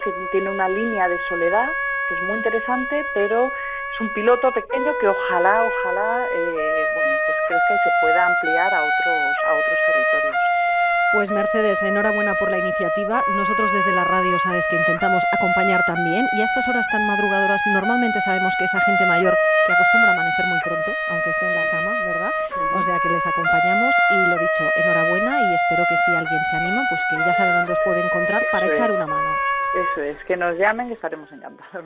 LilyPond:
\new Staff \with { instrumentName = "trumpet" } { \time 4/4 \tempo 4 = 64 cis''1~ | cis''4 b'2 dis''4 | f''4 fis''4 dis''4 f''4 | dis''2 cis''4. dis''8 |
f''4 fis''4 gis''4 fis''4 | f''8 dis''8 f''8 fis''8 dis''2 | cis''4 f''4 dis''4 f''4 | fis''4 f''8 dis''4. cis''4 | }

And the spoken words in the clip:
que tiene una línea de soledad que es muy interesante, pero es un piloto pequeño que ojalá, ojalá, eh, bueno, pues crezca y se pueda ampliar a otros, a otros territorios. Pues Mercedes, enhorabuena por la iniciativa. Nosotros desde la radio sabes que intentamos acompañar también y a estas horas tan madrugadoras normalmente sabemos que esa gente mayor que acostumbra a amanecer muy pronto, aunque esté en la cama, ¿verdad? O sea que les acompañamos y lo dicho, enhorabuena y espero que si alguien se anima, pues que ya sabe dónde os puede encontrar para echar una mano. Eso es, que nos llamen y estaremos encantados.